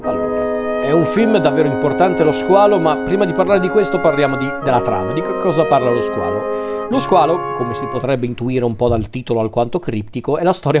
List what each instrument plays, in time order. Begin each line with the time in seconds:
0.00 tuba B3, trombone D#4, horn G#4, trumpet D#5
1.16 tuba C4, trumpet F#5
3.46 trombone C#4, tuba C#4, trumpet F5
4.61 tuba F#3, horn A#4, trumpet D#5
5.21 trombone C4
5.48 trombone A#3
5.75 tuba G#3, trombone C4, horn G#4
6.91 tuba C#3, trombone F4, trumpet C#5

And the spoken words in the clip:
Allora, è un film davvero importante lo squalo, ma prima di parlare di questo parliamo di, della trama, di cosa parla lo squalo. Lo squalo, come si potrebbe intuire un po' dal titolo alquanto criptico, è la storia